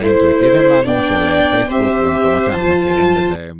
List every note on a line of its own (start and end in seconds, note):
0.00 0.83 A3
0.00 0.84 E4
0.00 0.85 C5
0.00 0.87 C5
0.84 1.69 B3
0.84 1.67 D4
0.84 1.67 D5
0.84 1.70 G5
1.67 2.51 C4
1.67 2.52 G4
1.67 3.34 C5
1.67 2.51 E5
2.51 3.34 F3
2.51 3.35 F4
2.51 3.35 A5